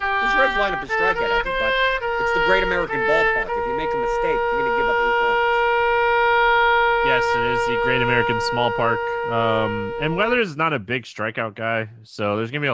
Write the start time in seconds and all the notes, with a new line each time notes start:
0.00 G4
0.88 A4
1.15 A#4
1.44 C5
2.00 A#4
2.88 A4
3.47 A#4